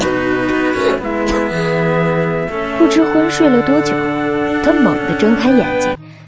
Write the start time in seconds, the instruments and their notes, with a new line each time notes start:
0.00 cello B2 D#4, clarinet F#4, trumpet B4
0.51 cello B3
0.74 cello A3 C#4
0.98 cello G#3 B3, clarinet E4, trumpet E5
1.51 cello E3, clarinet G#4
2.47 cello A3 C#4, clarinet A4
2.99 cello D3 D4, trumpet F#5
4.46 cello D4
4.97 cello C#4
5.45 cello B3, clarinet B4, trumpet G5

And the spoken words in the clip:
不知昏睡了多久，他猛地睁开眼睛。